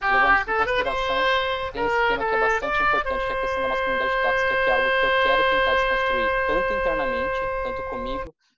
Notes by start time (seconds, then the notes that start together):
0.01 G4
0.47 A4
0.66 B4
0.84 C5
1.75 A#4
2.19 A4
2.61 D5
3.04 C5